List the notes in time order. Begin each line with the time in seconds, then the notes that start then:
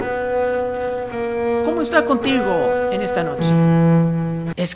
0.00 B3
1.10 A#3
2.27 B3
3.39 E3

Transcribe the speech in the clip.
¿Cómo está contigo en esta noche? ¿Es